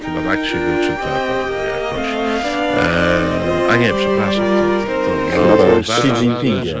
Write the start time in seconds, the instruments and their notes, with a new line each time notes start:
0.00 viola D#4, cello D#4, violin A#4 G5
0.49 cello D4, viola F4
0.95 cello C4, viola G4, violin D#5
1.47 cello A#3
1.94 cello A3, viola C4, violin F5
2.41 cello B3, viola D4, violin D5
2.89 cello C4, viola D#4, violin D#5
3.41 viola F4, violin C5
3.87 cello G3, viola G4, violin D5
4.35 viola F4, violin A#4
4.83 cello C4, viola D#4, violin C5
5.33 violin A4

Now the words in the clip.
Chyba tak się go czyta tam jakoś. E, a nie, przepraszam, to, to, to, no, no, to Xi Jinpingiem.